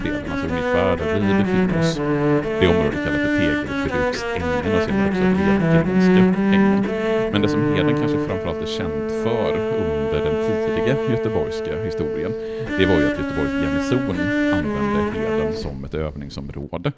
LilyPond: \new Staff \with { instrumentName = "cello" } { \time 4/4 \tempo 4 = 123 d'8 cis'8 b4 a8 g8 fis8 e8 | d4 a4 d'4. cis'8 | b8 ais8 b8 a8 g8 fis8 g8 e8 | fis4 g4 a4 d4~ |
d4 a2.~ | a1~ | a2 d'4 cis'4~ | cis'4 d'4 gis4 a4 | }